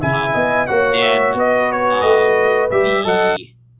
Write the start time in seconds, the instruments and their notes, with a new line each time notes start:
0.00 tuba C#3, trombone E4, horn E5, trumpet G#5
0.34 tuba B3, horn D#5
0.66 tuba A#3, trombone F#4, horn C#5, trumpet F#5
1.01 trumpet E5
1.34 tuba B3, horn B4, trumpet D#5
1.71 trumpet C#5
2.01 tuba A3, trumpet D#5
2.70 tuba G3, trombone G4, trumpet E5
3.04 tuba F#3, trombone A4, horn D#5, trumpet F#5